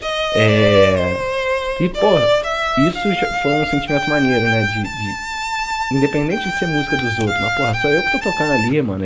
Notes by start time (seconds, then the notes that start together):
0.02 D#5
0.48 D5
0.95 C5
1.94 D5
2.43 E5
2.94 F5
3.87 G5
4.84 A5
6.30 G5
7.26 F5
7.73 G5
8.21 A5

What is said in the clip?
É. E, pô, isso foi um sentimento maneiro, né? De, de, Independente de ser música dos outros, mas, porra, sou eu que tô tocando ali, mano.